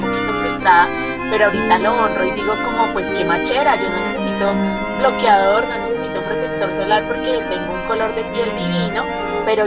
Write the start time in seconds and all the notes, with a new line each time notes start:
0.00 D4 A#4 D5 F5
0.29 G#4
0.59 E4 G4 C5 G5
1.17 F4 G#5
1.78 C4 D#4 G5
2.36 D4 F4 F5
2.66 A#4
2.95 D#4 G5
3.54 A#3 D4 F5
3.86 G#3
4.15 G3 D#4 D#5
4.44 F5
4.76 G#3 C5
5.34 A#3 D4 A#4
5.93 D#3 D#4 G5
7.11 D#4
7.43 D4
7.70 C4 C5
8.03 A#3
8.31 G#3 F5
8.60 F3
8.91 A#3 D4 A#4
9.17 G#4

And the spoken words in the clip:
poquito frustrada, pero ahorita lo honro y digo como pues qué machera, yo no necesito bloqueador, no necesito protector solar porque tengo un color de piel divino, pero